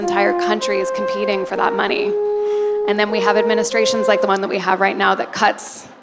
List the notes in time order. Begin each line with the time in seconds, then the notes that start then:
0.01 F4
0.59 C5
1.53 A#4
1.86 G#4
3.08 A#4
3.70 C5